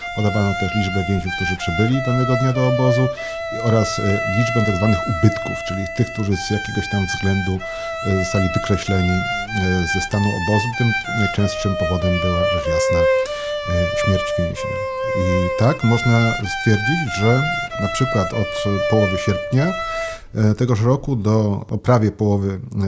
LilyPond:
\new Staff \with { instrumentName = "violin" } { \time 4/4 \tempo 4 = 95 f''2 g''8 f''8 e''4 | d''4 e''2.~ | e''2 g''2 | e''2 f''4 g''4 |
a''4 g''8 f''8 dis''4 d''4 | c''4 d''2 c''4~ | c''4 f''4 g''4 f''4 | e''4 d''2 e''4 | }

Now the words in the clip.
Podawano też liczbę więźniów, którzy przybyli danego dnia do obozu oraz e, liczbę tak zwanych ubytków, czyli tych, którzy z jakiegoś tam względu zostali wykreśleni ze stanu obozu. Tym najczęstszym powodem była rzecz jasna śmierć więźnia. I tak można stwierdzić, że na przykład od połowy sierpnia tegoż roku do prawie połowy